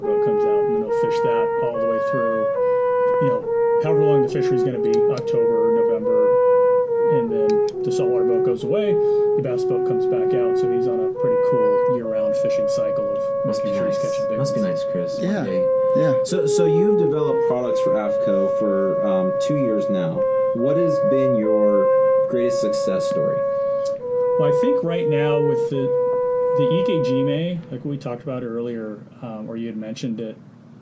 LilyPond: \new Staff \with { instrumentName = "horn" } { \time 4/4 \tempo 4 = 70 gis'4 ais'4 cis''4 b'4 | ais'8 gis'8 fis'8 gis'8 ais'4 b'4 | ais'8 gis'8 fis'4 gis'4 fis'4~ | fis'4 b'4 cis''2~ |
cis''2 c''4 gis'4 | ais'8 c''8 cis''2~ cis''8 c''8 | cis''4 c''4 cis''2 | b'4 ais'4 b'2 | }